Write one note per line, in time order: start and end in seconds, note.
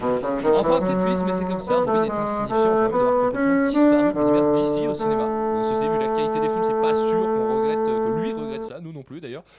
0.00 0.19 B2
0.21 0.42 C#3
0.42 0.62 D#3
0.62 0.79 E3
0.79 1.62 F#3
1.66 1.86 B3
1.86 2.06 A3
2.07 2.48 G#3
2.48 2.90 A3
2.90 3.32 B3
3.32 3.72 C#4
3.72 4.13 D4
4.13 4.96 D3
4.97 8.69 A3